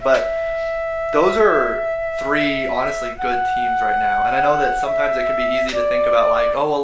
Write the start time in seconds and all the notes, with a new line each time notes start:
0.00 E5
3.16 F#5
4.85 E5
5.72 D5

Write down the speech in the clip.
But those are three honestly good teams right now. And I know that sometimes it can be easy to think about like, oh well,